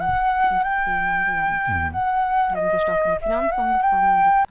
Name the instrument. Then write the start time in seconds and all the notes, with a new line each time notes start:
flute
0.00 F#5
0.63 G5
1.91 F#5
2.54 D#5
3.21 E5
3.51 F#5
3.82 G5